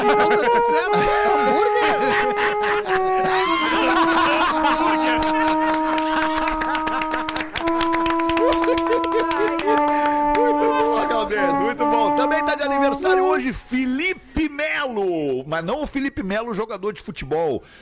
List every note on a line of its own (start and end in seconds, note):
0.00 0.42 G#4
0.42 0.84 A#4
0.84 2.83 G#4
2.83 3.45 F#4
3.45 3.55 E4
3.59 3.67 D#4
3.67 4.47 E4
4.47 7.51 D#4
7.57 9.61 E4
9.61 11.29 D4
11.32 11.74 C#4
11.75 12.59 D4
12.61 13.00 C#4
13.00 13.42 F#4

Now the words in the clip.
Então tá tudo certo. Ai, ai, ai. Muito bom, Galdês, muito bom. Também tá de aniversário hoje Felipe Melo, mas não o Felipe Melo, jogador de futebol.